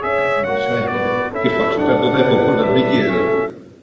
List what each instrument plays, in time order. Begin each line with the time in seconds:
0.00 tuba C#4, trombone G#4, horn C#5, trumpet E5
0.43 tuba A#3, trombone F#4, trumpet F#5
0.87 tuba B3, horn B4, trumpet D5
1.29 tuba C#4, trombone E4, horn A4, trumpet E5
1.77 trombone D4, tuba D4, trumpet F#5
2.18 tuba B3, horn B4
2.62 tuba G3, trumpet E5
3.05 tuba A3, trombone C#4, horn A4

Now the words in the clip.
cioè che faccio? Perdo tempo con la preghiera,